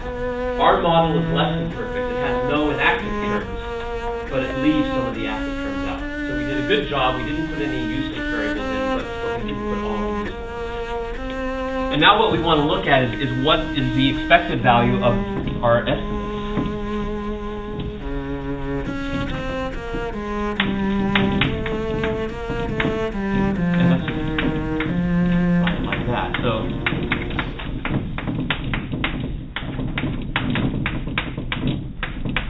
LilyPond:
\new Staff \with { instrumentName = "cello" } { \time 4/4 \tempo 4 = 70 b4 e4 b4 ais8 gis8 | ais4 c'4 cis'4 d'4 | dis'4. d'8 c'8 ais8 gis4 | ais4 c'4 ais4 dis'4~ |
dis'4 g4 gis2~ | gis4 cis4 cis'8 c'8 ais8 gis8 | g4 a4 ais8 a8 g8 f8 | dis4 f4 ais,2 | }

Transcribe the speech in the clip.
Our model is less than perfect. It has no inactive terms, but it leaves some of the active terms out. So we did a good job. We didn't put any useless variables in, but, but we didn't put all the useful ones in. And now what we want to look at is, is what is the expected value of our estimates. And let's just write it like that. So